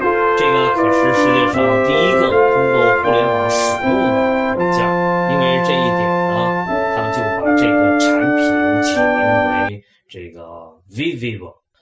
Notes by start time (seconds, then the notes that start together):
0.00 F4 A4 C5
0.75 E4 B4 D5
1.14 D4
1.52 C4 G4 C5 E5
1.91 A#3
2.10 C4
2.29 A3 F4 F5
3.02 A#3 D5 G5
3.81 C4 E4 C5
4.56 F3 F4 A5
6.66 C#4 A4 E5
7.40 D4 D5 F5
8.19 F#5
8.93 B3 D4 G5